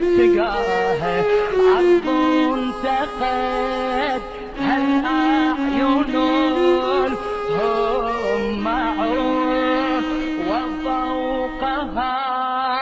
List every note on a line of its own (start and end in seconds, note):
0.00 0.47 F4
0.53 1.01 A#4
1.01 1.51 G#4
1.51 1.76 F#4
1.76 2.01 F4
2.03 2.51 D#4
2.51 4.52 G#4
4.56 5.03 C#4
5.03 5.53 D#4
5.54 6.05 C#4
6.08 6.54 D#4
6.54 6.80 F4
6.82 7.06 F#4
7.06 8.07 G#4
8.07 8.57 A#4
8.57 12.10 D#4